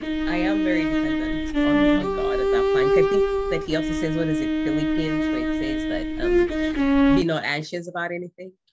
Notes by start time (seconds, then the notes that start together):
0.02 D#4
1.53 D4
2.02 G4
3.71 D#4
6.22 F4
6.49 D#4
6.75 C#4